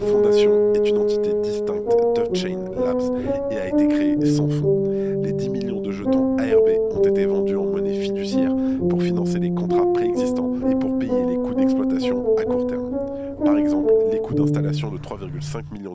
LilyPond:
\new Staff \with { instrumentName = "tuba" } { \time 4/4 \tempo 4 = 130 gis1 | ais4 fis4 b4 cis'4 | d'4 d4 g2~ | g4 c'4 a4 g4~ |
g2 c'4 f4~ | f4 f'4 b4 c'4 | b4 c'4 b8 a8 b4 | cis'4 d'4 a4 d4 | }